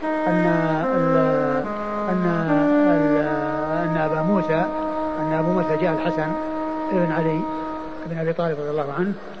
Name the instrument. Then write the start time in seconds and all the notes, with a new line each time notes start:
bassoon
0.01 D#4
0.81 C4
1.63 G#3
2.46 D4
3.24 D#4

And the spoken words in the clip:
أن ال أن ال أن أبا موسى أن أبو موسى جاء الحسن بن علي بن أبي طالب رضي الله عنه